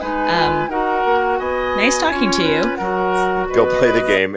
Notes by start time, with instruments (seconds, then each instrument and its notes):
0.00 bassoon G#3, clarinet D#4, oboe B4, flute G#5
0.33 clarinet F4
0.68 bassoon D#4, clarinet F#4, oboe A#4, flute F#5
1.05 bassoon A#3
1.39 bassoon B3, oboe D#5, flute G#5
2.08 bassoon C#4, clarinet F4, oboe C#5
2.43 oboe B4
2.75 bassoon F#3, clarinet F#4, oboe A#4, flute F#5
3.49 bassoon B3, oboe B4, flute D#5